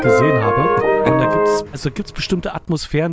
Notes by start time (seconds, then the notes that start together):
0.00 A3 C4 C5 F5
0.21 D#5
0.41 A#3 F4 A#4 C#5
0.62 G#3
0.80 G3 D#4 D#5
1.01 D#3 C#5
1.21 G#3 G#4 C5